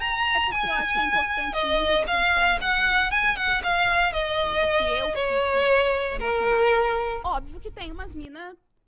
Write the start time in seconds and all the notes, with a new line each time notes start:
0.00 A#5
0.51 G#5
1.53 D#5
2.07 F5
2.61 F#5
3.11 G#5
3.36 F#5
3.63 F5
4.12 D#5
5.15 C#5
6.19 A#4